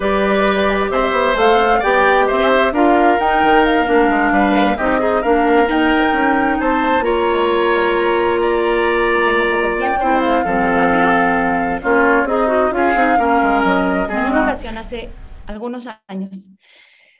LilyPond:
<<
  \new Staff \with { instrumentName = "flute" } { \time 4/4 \tempo 4 = 132 d''2 e''4 f''4 | g''4 e''4 f''4 g''4 | f''2~ f''8 dis''4 f''8~ | f''8 g''2 a''4 ais''8~ |
ais''1~ | ais''4. g''4 f''4.~ | f''2 cis''4 dis''4 | f''2 dis''2 | }
  \new Staff \with { instrumentName = "oboe" } { \time 4/4 b'2 c''2 | d''4 c''4 ais'2~ | ais'4. b'4 g'8 dis'8 ais'8~ | ais'2~ ais'8 c''4 cis''8~ |
cis''2~ cis''8 d''4.~ | d''2 c''4 a'4~ | a'2 f'4 dis'4 | gis'4 ais'2 gis'8 fis'8 | }
  \new Staff \with { instrumentName = "clarinet" } { \time 4/4 g'2. a'4 | g'2 f'4 dis'4~ | dis'8 d'2 dis'8 gis'8 d'8~ | d'8 dis'2. f'8~ |
f'1~ | f'2 e'4 c'4~ | c'2 cis'4 gis'8 fis'8 | f'8 dis'8 cis'2 c'4 | }
  \new Staff \with { instrumentName = "bassoon" } { \time 4/4 g2 c'8 b8 a4 | b4 c'4 d'4 dis'8 dis8~ | dis8 ais8 gis8 g4 c'4 ais8~ | ais8 dis'4 cis'4 c'4 ais8~ |
ais1~ | ais2 c'4 f4~ | f2 ais4 c'4 | cis'8 c'8 ais8 gis8 fis4 gis4 | }
>>